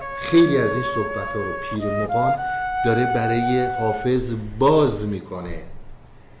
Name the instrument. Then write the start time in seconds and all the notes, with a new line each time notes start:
flute
0.00 C#5
1.78 D#5
2.08 F5
2.36 F#5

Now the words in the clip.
خیلی از این صحبت ها رو پیر مقان داره برای حافظ باز می‌کنه.